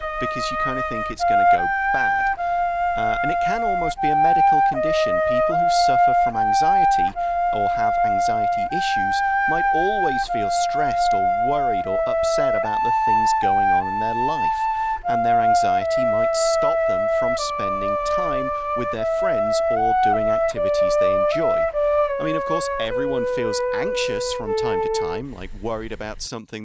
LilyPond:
\new Staff \with { instrumentName = "flute" } { \time 4/4 \tempo 4 = 76 dis''4. f''8 g''4 f''4~ | f''4 g''4 dis''4 f''4 | g''4 f''2 g''4~ | g''4 f''2 e''4 |
a''4 g''8 a''4. f''4 | e''2 d''2 | e''4 fis''8 e''8 d''4 e''8 d''8 | cis''4 b'2 a'4 | }